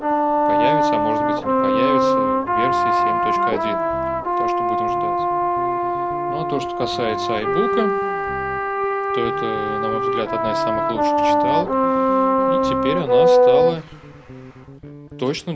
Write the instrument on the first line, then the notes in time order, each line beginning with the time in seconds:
trombone
0.00 D4
1.42 C4
2.46 F4
3.54 E4
4.24 F4
7.41 G4
10.25 E4
10.95 D4
11.67 C4
13.05 B3